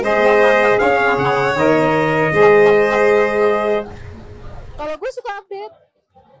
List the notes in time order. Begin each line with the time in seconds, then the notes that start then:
0.00 G#3 G#4 C5 D#5
0.78 C#4 C#5 F5
1.17 C#3 F#5
1.55 D#3 A#4 D#5
2.32 G#3 G#4 C5